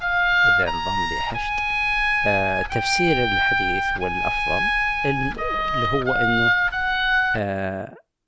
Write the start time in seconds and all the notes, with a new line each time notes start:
0.00 F5
0.66 A#5
1.34 G#5
2.69 G5
3.99 G#5
5.37 D#5
6.05 F5
6.71 F#5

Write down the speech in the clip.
إذا انضم لحشد آه، تفسير الحديث والأفضل اللي هو إنه آه